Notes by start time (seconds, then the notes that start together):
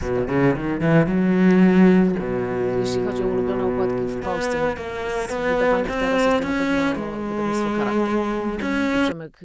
0.01 B2
0.28 C#3
0.56 D#3
0.80 E3
1.06 F#3
2.19 B2
4.22 B3
4.77 A#3
5.29 B3
5.88 C4
6.42 C#4
6.95 G#3
8.61 C#4